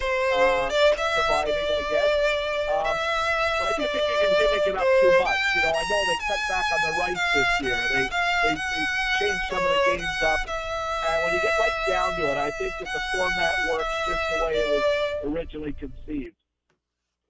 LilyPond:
\new Staff \with { instrumentName = "violin" } { \time 4/4 \tempo 4 = 126 c''4. d''8 e''4 d''4~ | d''2 e''2 | d''2 c''4 g''4 | ais''4 gis''2 f''4 |
fis''4 f''4 fis''2 | cis''4 fis''4 e''2~ | e''2. fis''4~ | fis''4 e''4. d''4. | }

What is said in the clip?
uh, surviving, I guess. Um, I do think you can gimmick it up too much. You know, I know they cut back on the rice this year. They they they changed some of the games up. And when you get right down to it, I think that the format works just the way it was originally conceived.